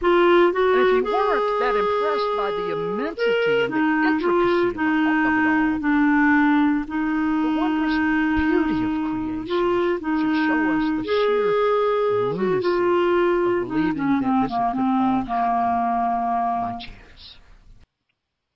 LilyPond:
\new Staff \with { instrumentName = "clarinet" } { \time 4/4 \tempo 4 = 114 f'4 fis'4 gis'2~ | gis'2 ais'4 dis'4 | f'4 dis'2 d'4~ | d'4 dis'2.~ |
dis'2 f'4 dis'4~ | dis'4 gis'2~ gis'8 fis'8 | f'2 dis'8 cis'8 c'8 ais8 | c'4 ais2. | }